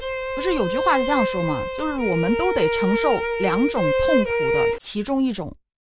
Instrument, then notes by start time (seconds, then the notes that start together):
violin
0.00 C5
1.98 A#4
3.76 C5
4.24 A#4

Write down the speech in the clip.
不是有句话是这样说吗？就是我们都得承受两种痛苦的其中一种，